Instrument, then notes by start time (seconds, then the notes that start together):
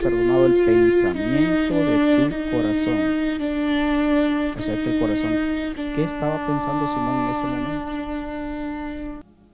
viola
0.00 F4
1.14 D#4
1.70 D4
2.30 D#4
3.39 D4
4.58 D#4
5.76 D4